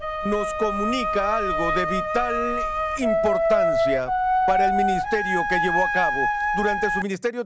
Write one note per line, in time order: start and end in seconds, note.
0.00 3.00 D#5
3.00 4.00 E5
4.05 5.02 F#5
5.02 7.02 G#5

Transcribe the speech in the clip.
nos comunica algo de vital importancia para el ministerio que llevó a cabo. Durante su ministerio